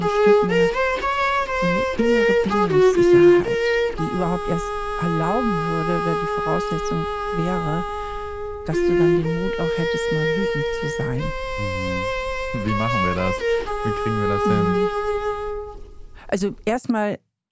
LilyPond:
\new Staff \with { instrumentName = "viola" } { \time 4/4 \tempo 4 = 122 gis'4 ais'8 c''8 cis''4 c''4 | ais'4 gis'8 fis'8 f'4 ais'4 | gis'1~ | gis'1~ |
gis'4.~ gis'16 f'4 ais'4~ ais'16~ | ais'2~ ais'8. c''4~ c''16~ | c''4.~ c''16 cis''4 c''8 ais'8 gis'16~ | gis'1 | }